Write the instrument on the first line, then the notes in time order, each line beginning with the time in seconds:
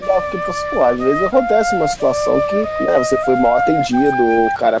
flute
0.00 D5
0.98 D#5
1.31 F5
1.99 D5
2.63 D#5
3.23 F5
3.92 G5